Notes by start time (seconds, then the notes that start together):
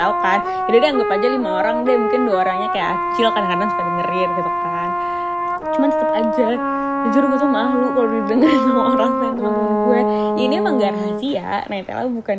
0.00 F4
0.44 F#4
0.92 G#4
1.40 D#4
1.85 G#4
2.31 F#4
2.79 F4
5.61 D#4
6.52 C#4
8.42 C4
9.37 G#3